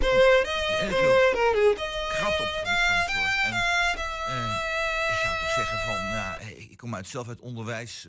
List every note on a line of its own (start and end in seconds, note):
0.01 0.44 C5
0.44 0.88 D#5
0.90 1.34 C5
1.34 1.53 A#4
1.53 1.75 G#4
1.77 2.65 D#5
2.65 3.07 F5
3.07 3.52 G5
3.52 3.96 F5
3.96 6.39 E5